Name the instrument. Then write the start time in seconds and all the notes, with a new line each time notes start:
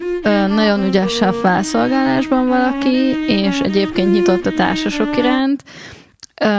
viola
0.00 F4
0.23 D#4
0.49 D4
0.74 C4
1.01 A#3
1.48 D#4
2.47 C#4
2.93 D#4
3.42 C#4
3.68 D#4
3.93 F4
4.44 D#4
4.91 D4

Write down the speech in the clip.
nagyon ügyes a felszolgálásban valaki, és egyébként nyitott a társasok iránt,